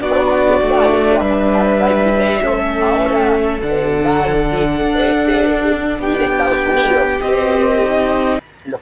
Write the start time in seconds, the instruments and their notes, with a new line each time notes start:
0.00 cello B3, viola D4, violin F#4 D5
0.61 cello A3
1.19 cello G3, violin B4 E5
2.41 cello A3, viola C#4, violin A4
3.61 cello D3, viola D4, violin F#5
4.81 cello D4
5.99 cello B3, violin G4 G5
7.21 viola C4, cello C4, violin D#5
7.83 viola D#4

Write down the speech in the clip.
pro-occidentales, digamos, Karzai primero, ahora eh, Gansi, este, y de Estados Unidos. Eh, los